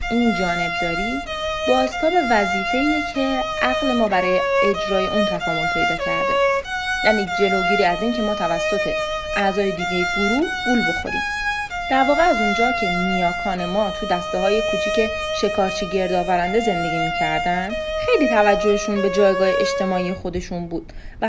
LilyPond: \new Staff \with { instrumentName = "violin" } { \time 4/4 \tempo 4 = 95 f''2 dis''4 f''4~ | f''4 dis''4. cis''4 dis''8~ | dis''8 f''4 cis''4 fis''4 f''8~ | f''8 dis''2. f''8~ |
f''8 fis''4 gis''4 f''4.~ | f''4. dis''2~ dis''8~ | dis''2 f''2 | dis''2 cis''2 | }